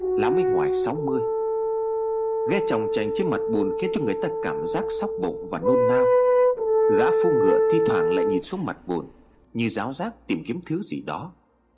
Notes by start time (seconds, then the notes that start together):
0.00 F#4
0.94 A4
5.62 B4
6.57 A4